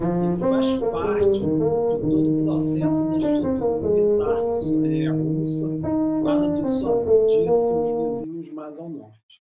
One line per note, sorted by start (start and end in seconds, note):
0.00 0.39 F3
0.41 0.81 C4
0.81 1.01 A#3
1.01 1.19 G#3
1.19 1.39 G3
1.42 1.59 D#3
1.59 2.00 A#3
2.02 2.80 D#3
2.80 3.21 D#4
3.22 3.42 D4
3.42 3.60 C4
3.60 3.81 A#3
3.82 4.22 G#3
4.25 4.61 A#3
4.61 5.82 D#3
5.83 6.23 D#4
6.25 6.63 D4
6.63 6.83 C4
6.85 7.05 A#3
7.05 7.46 A3
7.46 8.24 A#3